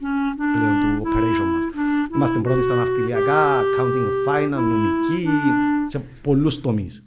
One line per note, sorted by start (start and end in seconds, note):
0.00 0.35 C#4
0.36 1.01 D4
1.01 1.71 E4
1.73 2.07 D4
2.09 2.42 E4
2.42 3.11 F#4
3.11 4.51 G4
4.53 5.21 E4
5.21 5.91 D4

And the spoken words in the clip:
πλέον του operation μας. Είμαστε πρώτοι στα ναυτιλιακά, accounting and finance, νομική, σε πολλούς τομείς.